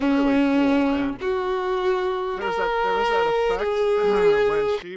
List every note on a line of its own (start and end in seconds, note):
0.00 1.16 C#4
1.20 2.40 F#4
2.41 3.58 A#4
3.58 4.78 G#4